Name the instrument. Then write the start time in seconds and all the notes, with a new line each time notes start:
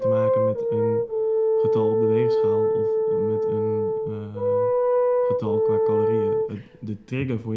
horn
0.00 C5
0.55 A#4
1.09 A4
4.34 B4
5.42 A4